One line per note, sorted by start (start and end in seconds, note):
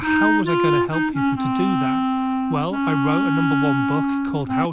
0.02 0.44 D#4
0.44 0.88 F4
0.89 1.11 D#4
1.13 1.35 C#4
1.35 2.68 C4
2.69 4.46 C#4
4.46 4.65 C4